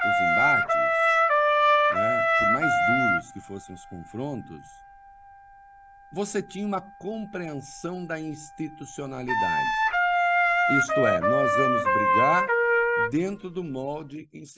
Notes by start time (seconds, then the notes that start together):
0.00 F5
0.68 E5
1.29 D5
1.94 E5
2.60 F5
3.22 G5
9.27 A5
9.92 F5
10.88 D#5
11.22 D5
11.85 C5
12.48 A#4